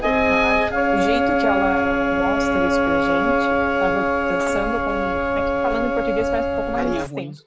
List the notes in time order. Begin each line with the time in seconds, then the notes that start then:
0.00 C4 G#4 D#5 G#5
0.68 C#4 C#5 F5